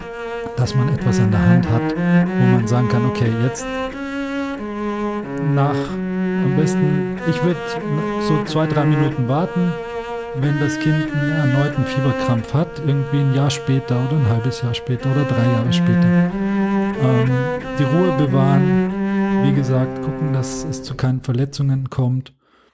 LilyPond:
\new Staff \with { instrumentName = "cello" } { \time 4/4 \tempo 4 = 92 ais4 gis8 fis8 f8 dis8 f8 fis8 | gis4 ais8 c'8 cis'4 gis4 | cis4 fis2 b8 ais8 | gis4 dis4 ais2 |
dis'4 d'4 c'4 ais4~ | ais2. c'4 | f4 g4 a8 b8 c'4 | fis4 g4 c2 | }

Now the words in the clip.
dass man etwas an der Hand hat, wo man sagen kann, okay, jetzt nach am besten, ich würde so zwei, drei Minuten warten, wenn das Kind einen erneuten Fieberkrampf hat, irgendwie ein Jahr später oder ein halbes Jahr später oder drei Jahre später. Ähm, die Ruhe bewahren, wie gesagt, gucken, dass es zu keinen Verletzungen kommt.